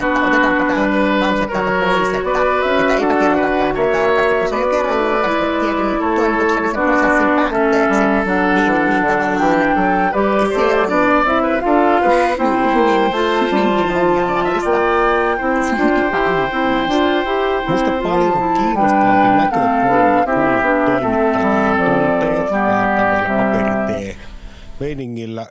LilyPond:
<<
  \new Staff \with { instrumentName = "flute" } { \time 4/4 \tempo 4 = 80 b'2 cis''4 d''8 e''8 | fis''4 e''4 d''2 | cis''4 d''4 e''4 fis''4~ | fis''8 g''4 d''4. e''8 f''8~ |
f''8 g''4 a''2 g''8~ | g''1 | a''4 g''4 f''4 e''4~ | e''4 d''2 e''4 | }
  \new Staff \with { instrumentName = "oboe" } { \time 4/4 fis'4 b'4 ais'4 b'4 | a'8 b'8 cis''4 b'2 | a'4 fis'4 a'2~ | a'8 g'8 a'8 b'8 c''8 d''8. b'16 a'8 |
b'8 c''2~ c''8 d''16 e''16 d''8~ | d''8 c''2.~ c''8~ | c''4 b'4 a'4 g'4 | a'2 g'2 | }
  \new Staff \with { instrumentName = "clarinet" } { \time 4/4 d'2 fis'2~ | fis'2. e'4~ | e'4 d'4 cis'4 d'4~ | d'4. g'4 d'8 e'8 f'8~ |
f'8 e'4 f'2~ f'8~ | f'8 e'8 f'8 g'8 e'8 f'8 g'8 e'8 | f'8 e'8 d'4 c'8 d'8 e'8 d'8 | c'2 b4 g4 | }
  \new Staff \with { instrumentName = "bassoon" } { \time 4/4 b4 g4 fis4 b8 cis'8 | d'4 ais4 b8 a8 gis4 | a4 b4 a8 g8 fis8 e8 | d8 e8 fis8 g8 a8 b8 c'8 d'8 |
b8 c'8 ais8 a8 g8 f4 ais8~ | ais8 c'8 d'8 e'8 c'8 d'8 e'8 c'8 | f4 g4 a8 b8 c'8 b8 | a8 g8 f4 g4 c4 | }
>>